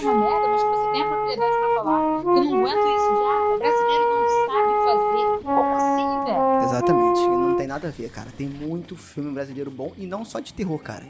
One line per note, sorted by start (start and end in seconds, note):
0.00 1.34 G#4
1.36 1.81 A#4
1.81 2.22 D#4
2.22 2.44 F4
2.46 2.69 F#4
2.70 3.59 G#4
3.60 4.49 A#4
4.49 5.38 G#4
5.41 6.31 C#4
6.31 6.75 C4
6.76 7.66 F4